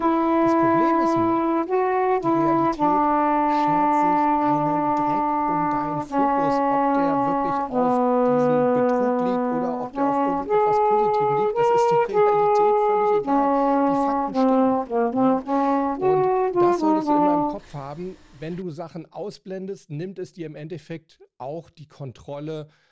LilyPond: \new Staff \with { instrumentName = "saxophone" } { \time 4/4 \tempo 4 = 109 e'2. fis'4 | e'4 d'2.~ | d'2. cis'4~ | cis'2 b2~ |
b2 cis'4 gis'4~ | gis'4 ais'4 gis'2 | cis'2 c'4 ais8 c'8 | cis'4 fis'4 f'8 dis'8 d'4 | }